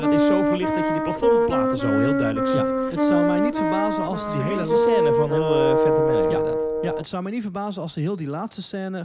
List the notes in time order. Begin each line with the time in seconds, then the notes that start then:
0.00 D4
0.61 D#4
1.20 A#3
1.49 C4
1.77 C#4
2.34 C4
2.95 D4
3.52 D#4
4.10 G#3
4.67 A#3
5.28 D#3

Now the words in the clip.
dat is zo verlicht dat je die plafondplaten zo heel duidelijk Ja, ziet. het zou mij niet verbazen als die de hele... scène van heel eh Phantom Manor, Ja. inderdaad. Ja, het zou mij niet verbazen als ze heel die laatste scène...